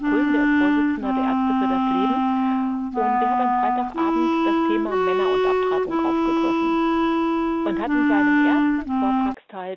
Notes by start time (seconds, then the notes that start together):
0.00 D4
0.99 C4
2.92 B3
3.94 E4
4.87 F#4
5.87 E4
7.84 D4
8.84 C4